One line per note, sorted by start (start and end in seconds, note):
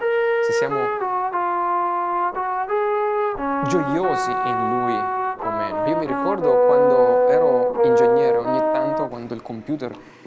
0.00 0.67 A#4
0.70 1.00 G#4
1.00 1.32 F#4
1.32 2.33 F4
2.35 2.68 F#4
2.68 3.35 G#4
3.37 4.02 C#4
4.02 5.37 F#4
5.42 5.70 E4
5.70 6.04 D#4
6.05 6.39 C#4
6.39 7.73 B3
7.76 8.43 A#3
8.43 9.10 D#4